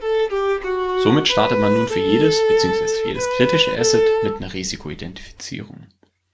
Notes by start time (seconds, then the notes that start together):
0.00 A4
0.30 G4
0.63 F#4
1.28 B4
1.88 A4
3.14 B4
3.76 A4